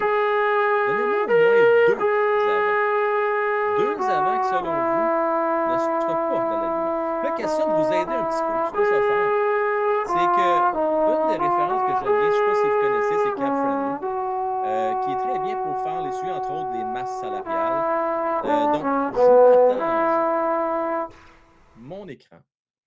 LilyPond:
\new Staff \with { instrumentName = "trombone" } { \time 4/4 \tempo 4 = 91 gis'2 ais'4 gis'4~ | gis'2 fis'4 e'4~ | e'2.~ e'16 dis'8.~ | dis'16 e'4 gis'2 f'8.~ |
f'16 dis'4 f'8 fis'8 gis'4.~ gis'16~ | gis'16 cis'4 fis'2~ fis'8.~ | fis'2~ fis'8 e'4. | d'8 cis'8 b4 e'2 | }